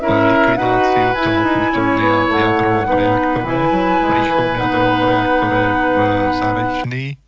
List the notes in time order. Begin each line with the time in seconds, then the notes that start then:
0.00 C#4 E4 A#4 E5
0.56 D#4 F#4 B4 F#5
1.13 E4 G#5
1.43 D#4
1.72 C#4 C#5
1.99 B3
2.28 A3 F#5
2.85 B3 D#4 B4
3.42 E3 E4 G#5
3.71 F#3
4.01 G#3
4.27 E3
4.56 B3 D#4 F#5